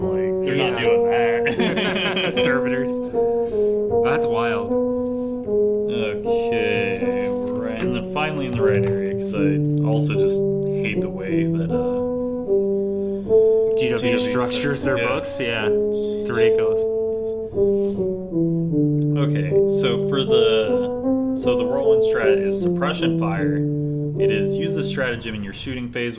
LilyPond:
\new Staff \with { instrumentName = "tuba" } { \time 4/4 \tempo 4 = 77 fis4 ais4 fis4 b4 | ais8 gis8 ais4 b4 gis4 | ais4 b4 fis4 g4 | d4 g4 fis8 e8 b4 |
g4 a4 b4 cis'4 | gis4 a4. g8 fis8 e8 | d4 g4 a8 b8 c'8 b8 | a8 g8 f8 e8 d4 g4 | }